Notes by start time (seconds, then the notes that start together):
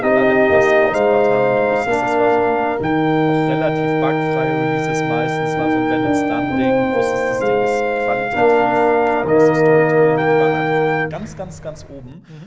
0.00 C4 D#4 G4 D#5
0.49 A#3
0.92 G#3 C5 F5
1.85 A#3 D4 A#4
2.78 D#3 D#4 G5
5.57 D#4
6.03 D4
6.50 C4 C5
6.92 A#3
7.39 G#3 F5
8.32 A#3 D4 A#4
9.23 D#3 A#3 D#5
10.17 G5